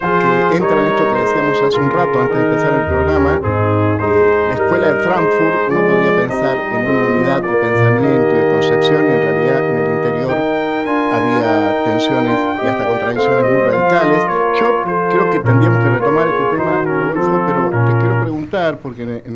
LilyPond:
<<
  \new Staff \with { instrumentName = "trumpet" } { \time 4/4 \tempo 4 = 105 c''4 cis''4 c''4 ais'4~ | ais'2 gis'4 c''4 | ais'4 c''4 d''4 dis''4~ | dis''4 d''4 dis''2~ |
dis''2 g''4 gis''4 | g''2. f''8 dis''8 | f''8 dis''8 cis''4 c''4 ais'4 | cis''4 c''8 ais'8 a'4 ais'4 | }
  \new Staff \with { instrumentName = "horn" } { \time 4/4 gis'4 ais'4. gis'4.~ | gis'4 g'4 dis'4 gis'4 | ais'4 gis'2 g'4 | f'2 g'2~ |
g'2 ais'2~ | ais'2 dis''8 d''8 c''4~ | c''8 a'8 ais'4 a'4 f'4 | ais'8 gis'8 fis'4 f'2 | }
  \new Staff \with { instrumentName = "trombone" } { \time 4/4 f'4 dis'2 f'4 | dis'4. cis'8 c'4 dis'4~ | dis'2 gis4 dis'4 | c'4 ais2.~ |
ais2 dis'4 f'4 | dis'4. f'8 g'4 c'4 | f'2. cis'4 | f'4 dis'8 cis'8 c'4 cis'4 | }
  \new Staff \with { instrumentName = "tuba" } { \time 4/4 f4 g4 gis4 cis4 | dis4 dis,4 gis,4 gis4 | g4 gis4 f4 c'8 g8 | gis8 f8 ais8 ais,8 dis2~ |
dis2 dis'4 d'4 | dis'4. d'8 c'8 ais8 a8 g8 | f4 ais4 f4 ais,4 | ais4 dis4 f4 ais,4 | }
>>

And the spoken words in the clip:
que entra en esto que decíamos hace un rato antes de empezar el programa, de la escuela de Frankfurt, uno podría pensar en una unidad de pensamiento y de concepción y en realidad en el interior había tensiones y hasta contradicciones muy radicales. Yo creo que tendríamos que retomar este tema, Rodolfo, pero te quiero preguntar, porque en